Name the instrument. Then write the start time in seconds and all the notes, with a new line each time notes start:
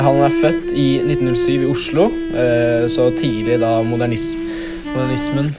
viola
0.00 E4
0.62 F4
1.85 E4
4.84 D4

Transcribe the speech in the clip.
han er født i 1907 i Oslo, uh, så tidlig da modernism, modernismen